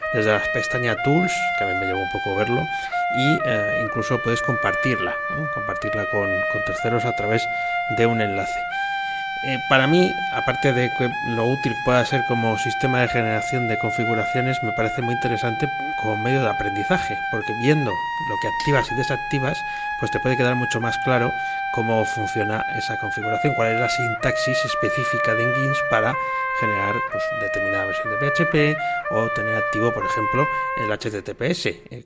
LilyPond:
\new Staff \with { instrumentName = "trumpet" } { \time 4/4 \tempo 4 = 62 dis''4 f''4 g''4 f''8 dis''8 | d''2 dis''4 f''4~ | f''4 g''2~ g''8 gis''8~ | gis''8 g''4 f''2 g''8~ |
g''2 gis''8 ais''4 gis''8~ | gis''4. g''2~ g''8 | f''4 dis''8 d''4. c''4 | dis''4 d''8 dis''16 f''16 d''4 c''4 | }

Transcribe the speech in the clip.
desde la pestaña Tools, que a mí me llevó un poco verlo, y eh, incluso puedes compartirla, compartirla con, con terceros a través de un enlace. Eh, para mí, aparte de que lo útil que pueda ser como sistema de generación de configuraciones, me parece muy interesante como medio de aprendizaje, porque viendo lo que activas y desactivas, pues te puede quedar mucho más claro cómo funciona esa configuración, cuál es la sintaxis específica de Engines para generar pues, determinada versión de PHP o tener activo, por ejemplo, el HTTPS, eh,